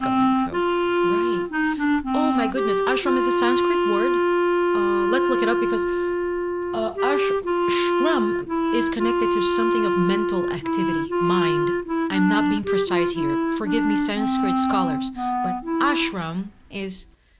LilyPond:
\new Staff \with { instrumentName = "clarinet" } { \time 4/4 \tempo 4 = 119 c'4 f'2 dis'8 d'8 | c'4 g'4 f'2~ | f'1~ | f'4.~ f'16 g'4 f'4~ f'16~ |
f'8. e'4 f'2~ f'16~ | f'4 e'4 f'4. e'8 | d'4 g'8 f'8 e'4 d'4 | c'2 b4 e'4 | }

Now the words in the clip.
going. So. Right. Oh my goodness. Ashram is a Sanskrit word uh, let's look it up because uh, ashram is connected to something of mental activity, mind. I'm not being precise here. Forgive me, Sanskrit scholars, but ashram is